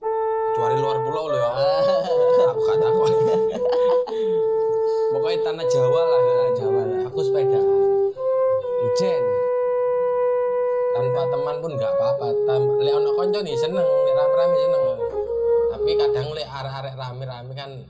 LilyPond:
\new Staff \with { instrumentName = "horn" } { \time 4/4 \tempo 4 = 118 a'2~ a'8 d''8 cis''4 | b'4 a'2 b'4 | a'2. b'4~ | b'4 g'8 fis'8 g'2 |
c''4 b'2.~ | b'2. cis''4 | gis'2~ gis'8 ais'8 c''4~ | c''4. ais'16 gis'16 ais'4 gis'4 | }